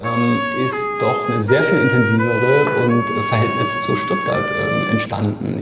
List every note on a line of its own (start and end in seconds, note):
0.03 0.72 C#5
0.72 1.44 G#4
1.47 2.18 A#4
2.18 2.88 B4
2.88 4.33 C#5
4.33 5.05 D5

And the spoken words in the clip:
ähm, ist doch eine sehr viel intensivere und äh, Verhältnis zu Stuttgart ähm, entstanden.